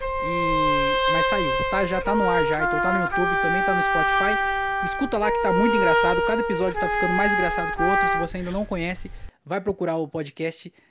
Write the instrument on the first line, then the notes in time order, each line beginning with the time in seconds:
oboe
0.00 C5
2.05 A#4
2.58 F4
3.11 G4
5.21 A#4
6.74 G#4
7.76 G4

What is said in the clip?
E mas saiu, tá? Já tá no ar já, então tá no YouTube, também tá no Spotify. Escuta lá que tá muito engraçado, cada episódio tá ficando mais engraçado que o outro. Se você ainda não conhece, vai procurar o podcast